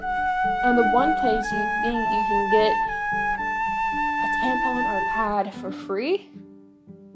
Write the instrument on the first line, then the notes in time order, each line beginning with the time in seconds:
flute
0.00 F#5
1.42 G#5
1.92 A5
2.88 G#5
3.37 A5